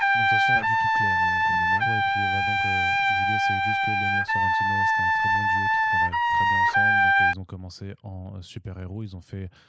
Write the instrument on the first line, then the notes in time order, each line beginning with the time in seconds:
trumpet
0.00 G5
0.62 A5
1.80 G5
4.27 A5
6.11 A#5
6.73 G5